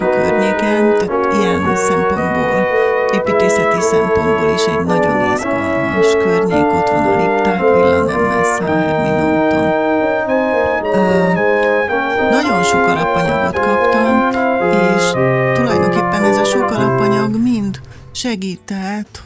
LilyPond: <<
  \new Staff \with { instrumentName = "trumpet" } { \time 4/4 \tempo 4 = 111 b'2 cis''2 | dis''2 e''4 cis''4~ | cis''4 d''4 e''2 | f''2. d''4 |
g''2. gis''4 | ais''4 gis''4 g''4 f''4 | g''4 gis''4 g''8 f''4. | dis''4 d''2 c''4 | }
  \new Staff \with { instrumentName = "horn" } { \time 4/4 fis'4 gis'4 fis'8 gis'8 ais'4 | b'2. a'4~ | a'4 gis'8 fis'8 e'4 a'4~ | a'4 ais'4 c''4 ais'4~ |
ais'2. c''4 | cis''4 c''4 ais'4 gis'4 | cis''4 c''2.~ | c''2 b'4 g'4 | }
  \new Staff \with { instrumentName = "trombone" } { \time 4/4 dis'2 cis'4 fis'4~ | fis'2 e'2~ | e'4 d'4 cis'2 | d'2 c'4 f'4 |
dis'1~ | dis'2 cis'8 dis'8 f'4~ | f'8 e'8 f'4. e'8 gis'4 | g'4 gis'8 f'8 d'8 g'16 f'16 e'4 | }
  \new Staff \with { instrumentName = "tuba" } { \time 4/4 b8 ais8 gis4 ais4 fis4 | b4 a4 gis4 a4~ | a4 b4 cis'4 a4 | d'4 g4 a4 ais4 |
dis4 dis'4. cis'8 c'8 ais8 | gis8 g8 gis4 ais8 c'8 cis'8 c'8 | ais4 gis8 ais8 c'4 f4 | c4 f4 g4 c4 | }
>>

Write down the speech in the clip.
a környéken, tehát ilyen szempontból építészeti szempontból is egy nagyon izgalmas környék, ott van a Lipták villa, nem messze a Hermina úton. Ö, nagyon sok alapanyagot kaptam, és tulajdonképpen ez a sok alapanyag mind segített,